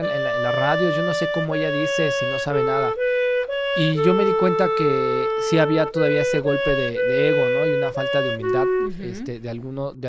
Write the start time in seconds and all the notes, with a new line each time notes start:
0.00 D5
1.49 C#5
2.49 A4
2.96 B4
3.47 C#5
3.95 A4
5.93 B4
6.43 C#5
6.94 B4
7.94 C#5
8.39 F#4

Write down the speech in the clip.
en, en la, en la radio, yo no sé cómo ella dice si no sabe nada. Y yo me di cuenta que sí había todavía ese golpe de, de ego, ¿no? Y una falta de humildad Ujú. este, de, alguno, de